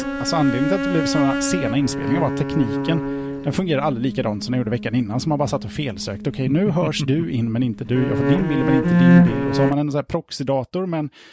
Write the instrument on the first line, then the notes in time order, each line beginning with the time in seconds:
cello
0.00 C#4
1.78 C#3
3.54 G#3
7.95 C#3
8.39 D#3
8.83 F3
9.28 C#3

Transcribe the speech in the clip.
alltså anledningen till att det blev sådana sena inspelningar var att tekniken, den fungerar aldrig likadant som den gjorde veckan innan. Så man bara satt och felsökte. Okej, nu hörs du in men inte du. Jag får din bild men inte din bild. Och så har man en sån här proxydator med en,